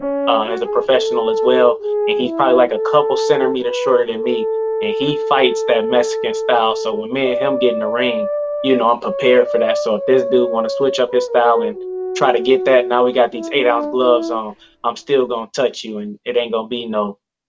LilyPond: \new Staff \with { instrumentName = "horn" } { \time 4/4 \tempo 4 = 133 cis'4 fis'8 gis'8 a'2 | gis'4 e'4 a'2 | b'4 a'2.~ | a'1 |
d''1 | cis''4 d''4 cis''2~ | cis''8 b'8 ais'4 fis'2~ | fis'4. e'8 d'4 e'4 | }